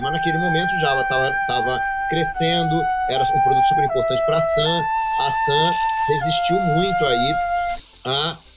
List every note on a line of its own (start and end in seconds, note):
0.00 2.33 G5
2.33 3.11 F#5
3.13 3.89 G5
3.89 4.65 E5
4.65 6.20 A5
6.20 7.76 F5